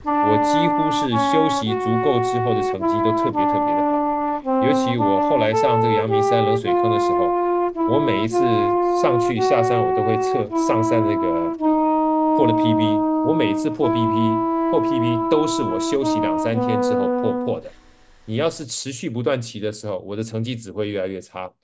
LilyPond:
\new Staff \with { instrumentName = "saxophone" } { \time 4/4 \tempo 4 = 109 d'2 cis'4 fis'4~ | fis'4 e'4 d'2 | c'4 d'4 a'4 g'4 | f'2 e'4 f'4~ |
f'4 fis'2 e'4~ | e'4 dis'2.~ | dis'4 e'2.~ | e'4 dis'4 b2 | }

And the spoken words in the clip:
我几乎是休息足够之后的成绩都特别特别的好。尤其我后来上这个阳明山冷水坑的时候，我每一次上去下山，我都会测上山那个 破了 PB。我每次破 PB 破 PB 都是我休息两三天之后破破的。你要是持续不断骑的时候，我的成绩只会越来越差。